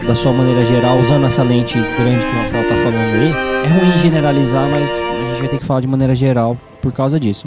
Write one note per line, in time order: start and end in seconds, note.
0.00 1.70 A#3
0.00 1.70 F4
0.00 1.71 D5
0.00 1.70 A#5
1.70 1.90 D#4
1.70 2.51 D#4
1.70 2.10 A#4
1.70 2.10 G5
1.95 2.10 C#4
2.10 2.50 C4
2.10 2.50 C5
2.10 2.51 G#5
2.50 2.90 D4
2.50 2.91 F4
2.50 3.31 A#4
2.50 2.91 A#5
2.90 3.28 D#4
2.90 3.10 D#4
2.90 3.68 G5
3.10 3.30 F4
3.28 3.68 C4
3.28 3.70 G4
3.28 4.11 D#5
3.68 4.11 F3
3.68 5.59 F4
3.68 4.08 A5
4.10 5.59 A#3
4.10 5.59 D5
4.10 5.59 A#5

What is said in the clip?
da sua maneira geral, usando essa lente grande que o Rafael tá falando aí, é ruim generalizar, mas a gente vai ter que falar de maneira geral por causa disso.